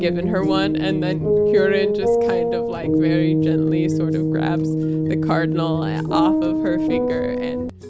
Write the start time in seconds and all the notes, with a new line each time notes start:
0.00 F3
0.38 D#3
1.23 G#3
2.01 A#3
2.83 D#3
6.10 D#4
6.87 B3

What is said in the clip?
given her one. And then Hurin just kind of like very gently sort of grabs the cardinal off of her finger and